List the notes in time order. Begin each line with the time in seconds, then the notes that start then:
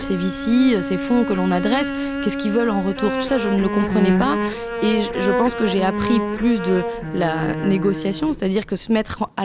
0.00 C#4
2.96 C4
3.27 A#3
3.60 G#3
3.90 F#3
4.22 G#3
4.52 A#3
5.14 B3
5.47 A#3
5.76 G#3
6.40 A#3
7.01 D#3